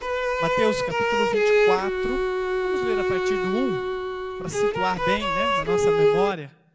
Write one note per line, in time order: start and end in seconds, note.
0.01 0.89 B4
0.89 1.33 A#4
1.33 1.78 G#4
1.79 4.50 F#4
4.52 4.74 G#4
4.74 4.96 A#4
4.97 5.19 B4
5.20 5.65 C#5
5.66 6.32 G#4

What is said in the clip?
Mateus capítulo 24, vamos ler a partir do 1, para situar bem né, na nossa memória